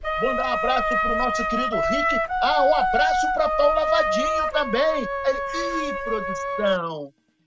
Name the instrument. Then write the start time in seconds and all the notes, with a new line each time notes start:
flute
0.03 D#5
1.70 E5
2.27 F#5
3.37 D#5
4.51 C#5